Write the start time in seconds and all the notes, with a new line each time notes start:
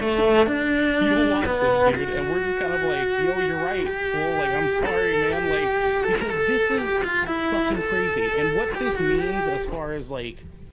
0.00 A3
0.46 D4
1.45 B3
1.95 F#4
3.86 G4
4.86 A4
5.32 G4
6.04 A4
6.20 A#4
6.29 A4
6.78 G4
7.04 F4
7.26 E4
7.75 A4
8.74 G4
8.95 F#4
9.19 G4